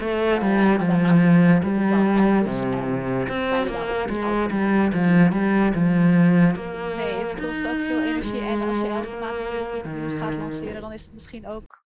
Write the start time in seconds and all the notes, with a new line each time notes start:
0.00 A3
0.41 G3
0.80 F3
1.63 G3
2.45 C3
3.28 C4
3.67 A#3
4.09 G#3
4.50 G3
4.93 F3
5.32 G3
5.74 F3
6.55 A#3
7.38 D#4
8.22 G#3
9.04 A#3
9.84 D#3